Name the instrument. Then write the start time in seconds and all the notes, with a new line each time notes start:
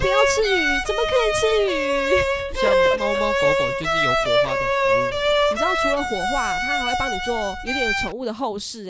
violin
0.00 C#5
0.43 F#5
0.85 D#5
1.67 C#5
2.55 C5
2.98 C#5
3.84 E5
4.25 D5
4.48 C#5
5.11 D5
5.55 E5
5.96 F#5
7.66 G5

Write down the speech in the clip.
不要吃鱼，怎么可以吃鱼？像猫猫狗狗就是有火化的服务嘛。你知道除了火化，它还会帮你做有点宠物的后事。